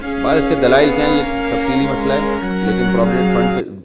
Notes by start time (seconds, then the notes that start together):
0.00 C#4 G#4 F5
0.64 B3
1.19 A#3 A#4
1.80 G#3
2.41 F#3 F#5
3.00 G#4 F5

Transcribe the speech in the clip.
باہر اس کے دلائل کیا ہیں یہ تفصیلی مسئلہ ہے لیکن پروویڈنٹ فنڈ پہ